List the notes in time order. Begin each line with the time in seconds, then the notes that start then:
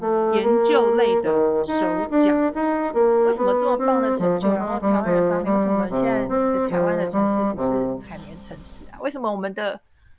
0.00 A3
0.42 A#3
1.23 D#3
1.67 D#4
2.10 D4
2.54 D#4
2.94 A#3
3.36 B3
3.78 C4
4.19 F3
4.41 G3
4.58 G#3
4.81 G3
5.04 F3
5.44 G3
5.90 C3
6.28 C4
6.70 F3
7.12 G3
7.56 C3